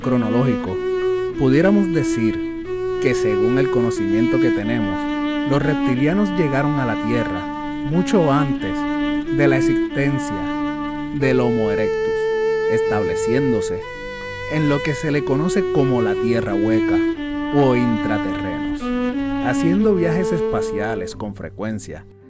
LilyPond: \new Staff \with { instrumentName = "viola" } { \time 4/4 \tempo 4 = 91 b4 fis'4 e'2 | fis'2 e'4 d'4~ | d'8 cis'8 d'2. | cis'4 d'4 e'4 d'4~ |
d'4 a'2.~ | a'4 b'2 fis'4~ | fis'4 e'4 d'2~ | d'8 b8 cis'4 a2 | }